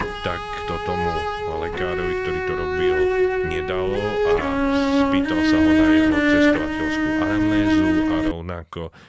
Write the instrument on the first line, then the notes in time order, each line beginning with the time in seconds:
cello
0.00 G#4
1.76 F#4
3.94 G#4
4.40 C#4
5.25 D#4
6.11 D4
6.57 D#4